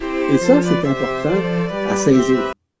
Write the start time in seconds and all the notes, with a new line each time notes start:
0.00 C4 E4 G4 C5
0.40 F3 F4 A4
0.62 B4 D5
0.83 C3 G4 C5 E5
1.27 F3 A4 D5
1.67 G3 G4 B4
2.12 C4 C5 E5
2.35 B4